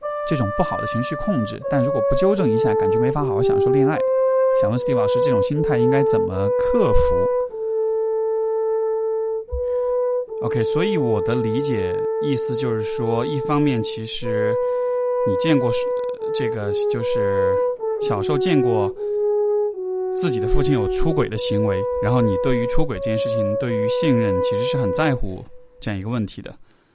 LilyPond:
\new Staff \with { instrumentName = "horn" } { \time 4/4 \tempo 4 = 76 d''2 cis''4 a'4 | g'4 c''4 b'4 a'4 | b'4. a'2~ a'8 | b'4 a'2.~ |
a'2 b'2~ | b'8 a'8 gis'8 b'4 a'16 gis'16 fis'4 | gis'4 fis'2 b'4~ | b'4 cis''4 b'2 | }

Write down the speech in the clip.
这种不好的情绪控制。但如果不纠正一下，感觉没法好好享受恋爱。想问 Steve 老师，这种心态应该怎么克服？OK，所以我的理解意思就是说，一方面其实 你见过是、呃这个，就是小时候见过自己的父亲有出轨的行为，然后你对于出轨这件事情，对于信任其实是很在乎这样一个问题的